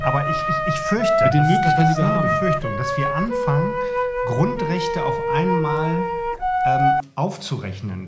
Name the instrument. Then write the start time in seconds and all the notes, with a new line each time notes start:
flute
0.00 D#5
0.98 E5
1.30 F#5
1.94 D#5
2.62 C#5
3.28 B4
4.56 A#4
6.38 F#5